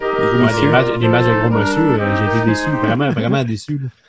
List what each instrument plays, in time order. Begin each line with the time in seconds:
0.00 bassoon D#3, clarinet G4, oboe A#4, flute D#5
0.49 bassoon A#3, clarinet F4, flute D5
1.00 bassoon F3, oboe A4, flute C5
1.25 clarinet D#4
1.48 bassoon G3, clarinet D4, oboe A#4, flute A#4
1.74 oboe A4
1.96 bassoon C4, clarinet D#4, oboe G4, flute D#5
2.23 bassoon D#3
2.46 bassoon G#3, oboe G#4, flute C5
2.71 oboe G4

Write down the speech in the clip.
Des gros ouais, Des matchs, des matchs de gros monsieur, euh, j'ai été déçu. Vraiment, vraiment déçu.